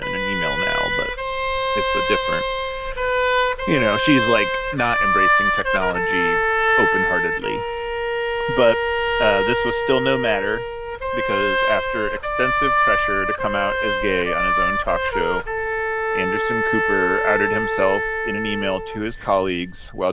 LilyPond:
\new Staff \with { instrumentName = "oboe" } { \time 4/4 \tempo 4 = 101 b'2 c''2~ | c''4 b'4 c''2 | d''4. c''16 ais'16 a'2~ | a'8 ais'2.~ ais'8~ |
ais'2~ ais'8 c''4.~ | c''8 d''2 c''4. | d''4 c''8 ais'8 a'2~ | a'1 | }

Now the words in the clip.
and an email now, but it's a different you know, she's like not embracing technology open heartedly. But uh, this was still no matter because after extensive pressure to come out as gay on his own talk show, Anderson Cooper outed himself in an email to his colleagues while